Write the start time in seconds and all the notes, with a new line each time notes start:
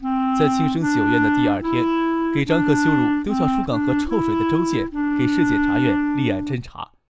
0.00 C4
0.78 D4
1.60 E4
2.45 D4
3.25 C4
3.68 D4
4.06 E4
4.91 D4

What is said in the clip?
在庆生酒宴的第二天，给张克羞辱丢下书岗和臭水的周建给市检察院立案侦查，